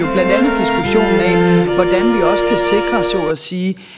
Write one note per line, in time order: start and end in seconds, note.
0.00 0.83 A3
0.00 0.83 C4
0.00 0.43 C5
0.00 1.66 F5
0.43 0.84 A#4
0.83 1.23 G3
0.83 3.31 F4
0.83 1.66 A4
1.23 1.64 F3
1.66 3.31 A#3
1.66 3.31 A#4
1.66 3.31 D5